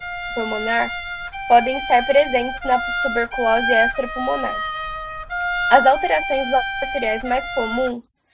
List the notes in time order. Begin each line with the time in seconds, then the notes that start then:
0.00 F5
1.32 G5
2.61 F5
3.30 G5
3.94 D#5
5.29 F5
5.93 G5
7.24 F5